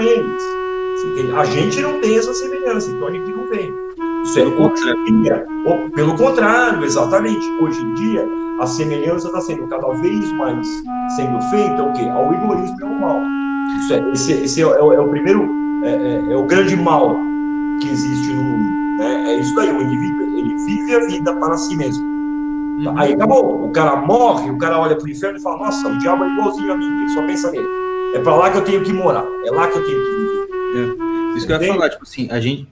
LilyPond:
\new Staff \with { instrumentName = "clarinet" } { \time 4/4 \tempo 4 = 61 fis'1 | e'4. dis'8 e'2~ | e'2 dis'4 b4~ | b4 cis'2 d'4~ |
d'1~ | d'1~ | d'2 cis'4 d'4 | fis'2 g'4 fis'8 e'8 | }